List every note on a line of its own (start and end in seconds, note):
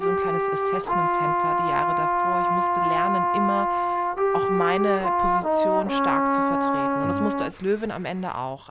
0.00 0.83 G4
0.87 4.17 F4
4.17 5.00 G4
5.03 5.43 F4
5.43 5.85 D#4
5.85 7.52 C#4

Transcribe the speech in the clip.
so ein kleines Assessment Center die Jahre davor. Ich musste lernen, immer auch meine Position stark zu vertreten. Und das mhm. musst du als Löwin am Ende auch.